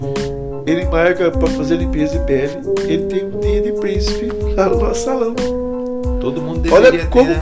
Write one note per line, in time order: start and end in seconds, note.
0.00 0.64 C#3
0.66 1.31 C#4
1.31 1.98 C4
1.98 2.64 C#4
2.65 3.32 G3
3.32 4.65 G#3
4.67 5.33 A#3
5.34 6.66 B3